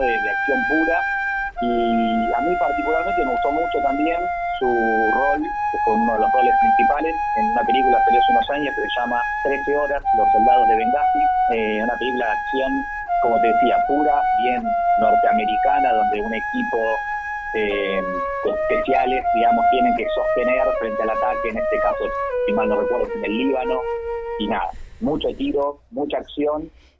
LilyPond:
\new Staff \with { instrumentName = "flute" } { \time 4/4 \tempo 4 = 78 g''2 f''2~ | f''2 g''4 gis''4 | g''4 gis''4 g''4 gis''4~ | gis''4 g''4 fis''4 gis''4~ |
gis''4 f''4 fis''4 f''4 | fis''4 gis''2 cis''4 | dis''8 f''16 fis''16 f''4 dis''4 cis''4 | dis''8 cis''8 b'4 ais'2 | }